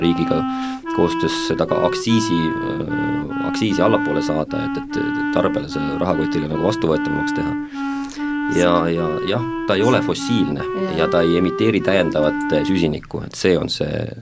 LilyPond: \new Staff \with { instrumentName = "clarinet" } { \time 4/4 \tempo 4 = 148 c'2 e'2 | fis'4 e'2 d'4 | cis'4 d'2 cis'4 | d'2 cis'4 d'4 |
e'4 d'2 cis'4 | d'2 fis'4 e'4 | d'4 cis'4 fis'4 g'4~ | g'4 fis'8 e'8 d'2 | }